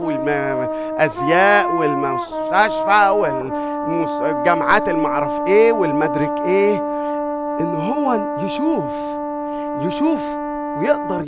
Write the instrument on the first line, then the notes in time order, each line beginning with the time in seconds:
trombone
0.00 D#4
1.15 F4
2.29 D#4
3.47 D4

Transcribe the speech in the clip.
والأزياء والمستشفى والجامعات المعرف إيه؟ والمدرك إيه؟ إن هو يشوف يشوف ويقدر